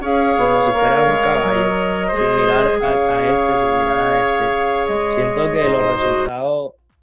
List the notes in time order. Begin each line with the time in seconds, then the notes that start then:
0.00 C#4 G#4 C#5 F5
0.38 B3
0.73 A#3 A#4
1.07 G#3
1.40 F#3 D#5
2.07 G#3 G#4 C5
2.80 C#3 C#5 F5
4.87 G#3 D#5
5.59 G#2 C5
5.96 F#4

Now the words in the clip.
como si fueras un caballo, sin mirar a, este, sin mirar a este, siento que los resultados